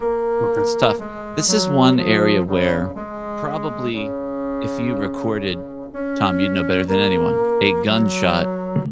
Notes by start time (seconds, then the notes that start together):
0.00 A#3
0.98 G#3
1.47 F#3
1.96 F3
2.46 C#3
2.95 G#3
3.92 C#3
5.92 C#4
6.87 A#3
7.88 F#3